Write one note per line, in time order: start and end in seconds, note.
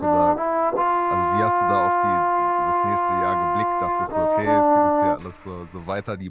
0.00 0.36 D4
0.36 0.73 E4
0.76 4.09 F4
4.10 4.44 D#4
4.44 5.18 D4